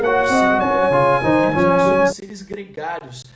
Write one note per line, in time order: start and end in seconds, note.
0.00 0.29 A#3
0.00 0.91 F#4
0.00 0.32 C#5
0.00 0.60 F#5
0.29 0.59 C4
0.29 0.59 D#5
0.59 0.90 C#4
0.59 1.20 C#5
0.59 2.11 G#5
0.90 1.20 C#3
0.90 1.22 F4
1.22 1.53 D#3
1.22 1.52 D#4
1.22 1.53 C5
1.53 1.83 F3
1.53 2.12 C#4
1.53 2.12 C#5
1.83 2.12 F#3